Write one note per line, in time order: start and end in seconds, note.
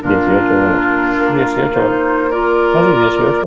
0.00 1.17 A#2
0.00 1.73 D4
0.00 2.30 F4
0.00 1.73 A#4
1.18 3.44 A#3
1.73 2.31 D#4
1.73 2.31 C5
2.30 3.44 F4
2.30 3.44 A#4
2.30 3.44 D5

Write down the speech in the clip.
18 dólares. 18 dólares. No, sí, 18